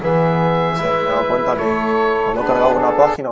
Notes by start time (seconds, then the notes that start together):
0.00 E3 B3 G#4 E5
0.75 G#3 E4 B4
1.56 A3 A4 C#5
2.35 B3 D4 G#4 B4
2.77 A4